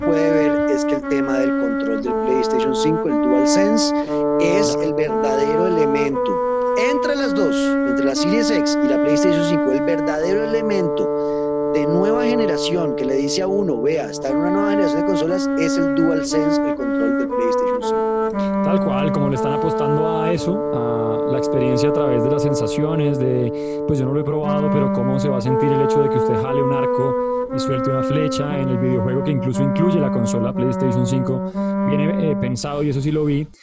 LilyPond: \new Staff \with { instrumentName = "bassoon" } { \time 4/4 \tempo 4 = 59 d'4 cis'4 a4 d'4 | d4 a4 b4 cis'4 | d'2 d2~ | d2 d'4 cis'4 |
d'8 cis'8 b8 a8 g4 a4 | d1 | g4 a4 b4 c'4 | fis4 g4 fis4 g4 | }